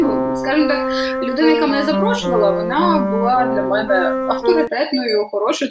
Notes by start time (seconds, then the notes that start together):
0.00 C3
0.57 C4
1.40 A#3
1.67 G#3
1.90 G3
2.21 F3
2.77 G3
3.33 C3
3.86 C4
4.41 A#3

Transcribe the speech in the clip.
Ну скажімо так, людина, яка мене запрошувала, вона була для мене авторитетною, хорошою.